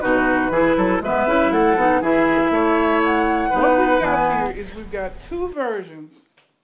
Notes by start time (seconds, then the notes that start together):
0.00 B2 D#4 F#4 B4
0.50 E3 E4 G#4
0.76 F#3 A4
1.00 G#3 B3 B4 E5
1.26 C#4 E4
1.51 A3 A4 F#5
1.76 B3 D#4
2.00 E3 E4 G#4 E5
2.50 A3 C#5
3.03 F#5
3.49 B3 D#4 B4
4.00 E3 B3 G#5